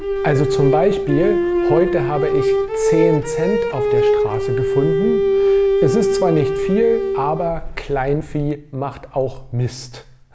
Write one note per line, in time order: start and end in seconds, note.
0.00 1.07 G4
1.07 2.13 F4
2.13 2.67 G4
2.67 3.21 A4
3.21 3.74 A#4
3.74 4.27 G#4
4.29 7.50 G4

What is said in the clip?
Also zum Beispiel, heute habe ich 10 Cent auf der Straße gefunden. Es ist zwar nicht viel, aber Kleinvieh macht auch Mist.